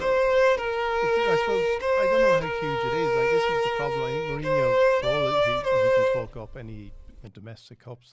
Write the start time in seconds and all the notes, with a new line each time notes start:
0.00 C5
0.57 A#4
1.81 C5
2.41 A#4
4.43 C5
5.02 D5
5.63 C5